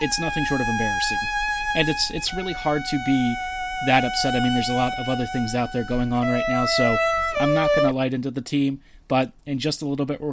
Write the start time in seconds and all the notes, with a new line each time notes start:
0.00 G#5
2.27 F#5
6.21 E5
7.34 D5